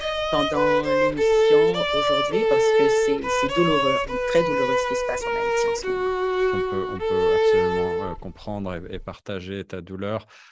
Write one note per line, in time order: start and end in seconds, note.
0.00 0.54 D#5
0.54 0.83 B4
0.83 1.13 C5
1.17 1.74 A4
1.74 2.31 D5
2.31 3.19 A4
3.22 3.48 B4
3.48 4.06 C#5
4.07 5.20 B4
5.20 5.78 A#4
5.83 6.99 F#4
6.99 8.15 A4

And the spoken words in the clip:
pendant l'émission aujourd'hui parce que c'est douloureux, très douloureux ce qui se passe en Haïti en ce moment. On peut, on peut absolument euh, comprendre et, partager ta douleur.